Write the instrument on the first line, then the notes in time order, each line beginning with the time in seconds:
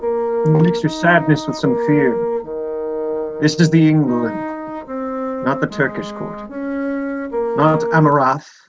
bassoon
0.00 A#3
0.81 D#4
1.62 A#3
2.43 D#3
4.04 D#4
4.86 C4
5.70 G#3
6.48 C#4
7.30 A#3